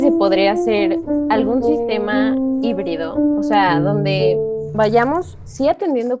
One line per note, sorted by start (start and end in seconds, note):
0.00 0.52 E4
0.52 0.76 F4
0.76 1.02 E4
1.06 1.32 D4
1.33 1.59 C4
1.60 2.11 A#3
2.11 2.61 C4
2.61 3.13 C#4
3.14 3.66 D4
3.66 4.17 D3
4.17 4.70 A3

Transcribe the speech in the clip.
se podría hacer algún sistema híbrido, o sea, donde vayamos sí atendiendo